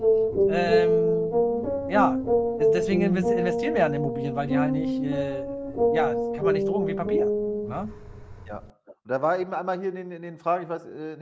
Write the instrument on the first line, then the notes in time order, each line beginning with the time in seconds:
tuba
0.00 A3
0.36 G3
0.67 A3
1.31 A#3
1.63 C#4
1.93 C4
2.26 A#3
2.58 A3
2.90 F3
3.22 A#3
4.49 C4
5.09 C#4
5.77 A#3
6.40 G3
7.05 G#3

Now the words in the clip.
ähm, ja, Deswegen investieren wir ja in Immobilien, weil die halt nicht, äh, ja, kann man nicht drucken wie Papier. Ne? Ja, da war eben einmal hier in den, in den Fragen, ich weiß, äh, in